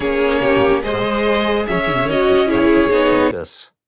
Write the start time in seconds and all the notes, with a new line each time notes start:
0.00 A#3 C#4 G#4 C#5
0.43 G4
0.82 G#3 G#4 C5 D#5
1.67 C#4 C#5 E5
2.09 F#4 D#5
2.46 E4 G#4 C#5
2.90 B3 D#4